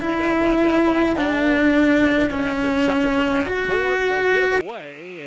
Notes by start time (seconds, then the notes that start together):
0.00 E4
1.16 D4
2.30 C#4
3.45 F#4